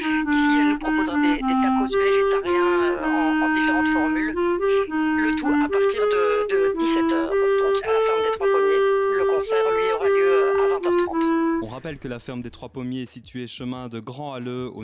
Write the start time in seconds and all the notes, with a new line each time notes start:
0.00 D#4
0.24 D4
0.81 D#4
1.10 D4
1.38 C4
1.89 G4
2.43 F4
2.99 D#4
4.33 F4
4.58 G4
4.86 D#4
5.41 D4
5.68 G4
5.94 G#4
6.48 G4
6.74 E4
7.28 G4
7.84 A4
8.39 G4
9.46 A4
10.00 G4
10.80 F4
11.09 E4